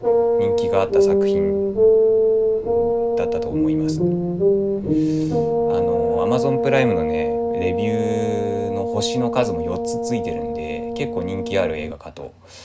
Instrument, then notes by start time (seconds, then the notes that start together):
tuba
0.02 A#3
0.90 G3
1.74 A3
2.65 A#3
3.51 D#3
3.98 F3
4.38 G3
4.85 D#3
5.31 A#3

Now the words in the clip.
人気があった作品だったと思います。あの Amazon プライムのねレビューの星の数も4つついてるんで結構人気ある映画かと